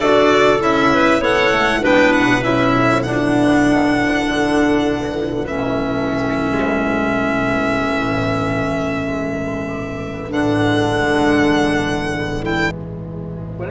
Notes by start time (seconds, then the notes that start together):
0.00 D4 F#4 A4 D5
0.59 C#4 E4 E5
0.94 B4
1.19 B3 A4 C#5 F#5
1.51 A3
1.80 B3 D4 B4 G5
2.12 F#5
2.41 C#4 E4 E5
2.72 A4
3.02 D4 F#5
4.27 D3
5.46 A3 C#4 E5
10.29 D3 D4 F#5
12.41 E4 G5